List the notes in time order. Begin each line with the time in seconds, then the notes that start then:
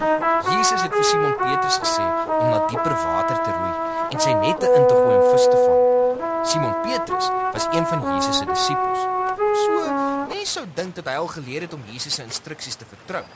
0.00 D#4
0.21 E4
0.45 F#4
0.91 G#4
1.38 F#4
1.81 E4
2.27 D#4
2.75 E4
4.13 D#4
4.58 B3
6.18 E4
7.09 F#4
7.56 E4
8.01 C#4
8.46 F#4
9.38 G#4
9.83 C#4